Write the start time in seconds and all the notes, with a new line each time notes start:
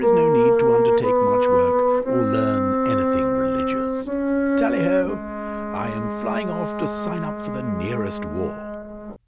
0.00 A#3
1.01 B3
2.03 C4
4.04 C#4
5.05 G#3